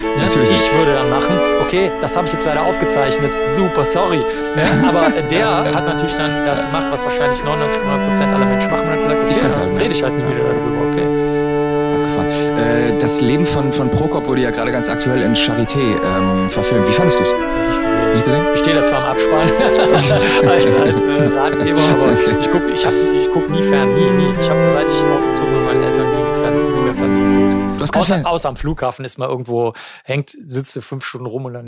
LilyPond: <<
  \new Staff \with { instrumentName = "violin" } { \time 4/4 \tempo 4 = 69 cis''4 d''4 e''2~ | e''4 fis''2.~ | fis''4 e''2 fis''4~ | fis''1~ |
fis''2. d''4 | e''4 d''4 c''4 b'4 | a'2. b'4 | c''8 b'8 a'2 g'4 | }
  \new Staff \with { instrumentName = "violin" } { \time 4/4 a'4. gis'8 a'2~ | a'1 | b'2 a'2~ | a'1~ |
a'2 cis''4 b'4~ | b'8 a'4 gis'16 a'4~ a'16 d'4~ | d'1 | g'2~ g'8 fis'8 d'4 | }
  \new Staff \with { instrumentName = "viola" } { \time 4/4 e'4 d'4 cis'2~ | cis'4 d'2.~ | d'2 cis'4 d'4~ | d'1~ |
d'2 cis'4 fis'4 | e'4 d'4 e'8 fis'8 g'4~ | g'4 fis'8. e'16 fis'4 g'4 | e'2 d'8. c'16 b4 | }
  \new Staff \with { instrumentName = "cello" } { \time 4/4 a4 b4 a2~ | a4 d'4 d4 d'8 cis'8 | b8 a8 g4 a4 d4~ | d1~ |
d4 d'4 ais4 b4 | cis'4 d'4 a4 b8 c'8 | d'2. g8 fis8 | e8 d8 c4 d4 g,4 | }
>>